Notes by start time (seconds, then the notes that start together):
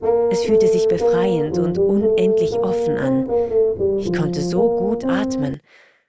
0.02 A#3
0.47 A3
1.00 A#3
1.52 F3
1.75 G3
2.00 A3
2.51 A#3
3.01 C4
3.28 A#3
3.49 A3
3.78 G3
4.05 F3
4.55 A#3
5.02 C4